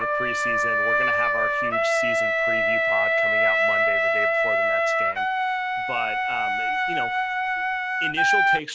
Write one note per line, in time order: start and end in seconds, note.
0.00 1.71 D5
1.71 5.14 E5
5.15 8.15 F#5
8.16 8.59 G5